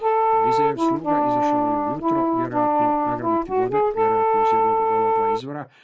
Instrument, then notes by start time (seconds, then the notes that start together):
saxophone
0.00 A4
0.74 E4
1.01 D4
1.98 E4
2.48 D4
3.19 E4
3.45 F#4
3.68 G#4
3.93 A4